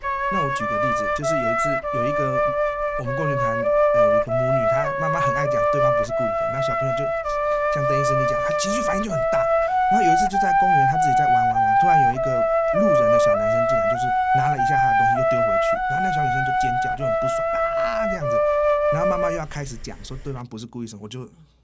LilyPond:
\new Staff \with { instrumentName = "flute" } { \time 4/4 \tempo 4 = 99 cis''4 d''4 e''4 d''4~ | d''4 cis''4 d''4 e''4 | cis''4 d''4 e''2 | d''2. e''4 |
fis''4 g''4 fis''4 g''4 | e''4 d''4 e''4 fis''4 | g''4 e''4 fis''2 | e''2 d''2 | }